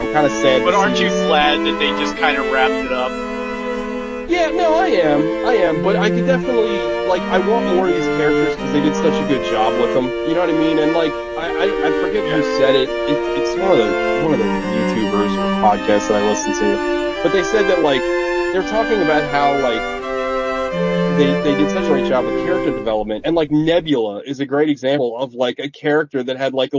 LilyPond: <<
  \new Staff \with { instrumentName = "violin" } { \time 4/4 \tempo 4 = 84 cis''4 d''4 e''2~ | e''2 c''2~ | c''4 d''4 dis''4 f''4 | dis''2 d''2 |
ais'4 c''4 d''8 dis''8 f''4 | ais''2 a''2 | g''4 a''4 g''4 f''4 | e''4 d''2 c''4 | }
  \new Staff \with { instrumentName = "violin" } { \time 4/4 a'2 b'4 a'4 | b'2 a'2~ | a'4 ais'2 a'4 | ais'4 c''4 ais'2 |
g'4 a'4 ais'4 c''4 | ais'8 c''8 d''4 dis''4 d''4~ | d''8 c''4. d''2 | c''2 b'4 g'4 | }
  \new Staff \with { instrumentName = "viola" } { \time 4/4 e'4 a4 e'8 d'8 c'4 | b2 e'2 | f'2 ais8 c'8 d'4 | c'8 ais8 f'2. |
dis'2 f'2 | d'4 g'4 dis'4 f'4 | g'4 f'4 d'4 g'4~ | g'4 a'4 g'8 f'8 e'4 | }
  \new Staff \with { instrumentName = "cello" } { \time 4/4 a4 fis4 gis4 a4 | gis2 a2 | f4 ais4 g4 d4 | g4 a4 ais2 |
dis'8 d'8 c'4 ais4 a4 | g8 fis8 g4 c'4 d'4 | e'4 f'4 b2 | c'4 f4 g4 c4 | }
>>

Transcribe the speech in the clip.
I'm kind of sad. But aren't you this. glad that they just kind of wrapped it up? Yeah, no, I am. I am, but I could definitely like I want more of these characters because they did such a good job with them. You know what I mean? And like I I, I forget Yeah. who said it. It's it's one of the one of the YouTubers or podcasts that I listen to, but they said that like they're talking about how like they they did such a great job with character development. And like Nebula is a great example of like a character that had like a